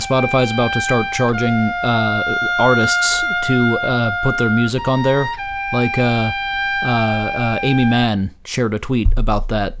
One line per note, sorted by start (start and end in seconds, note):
0.00 1.32 G5
1.32 4.69 F5
4.77 5.37 A#5
5.37 8.07 G5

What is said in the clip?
Spotify is about to start charging uh, artists to uh, put their music on there. Like uh, uh, uh, Aimee Mann shared a tweet about that.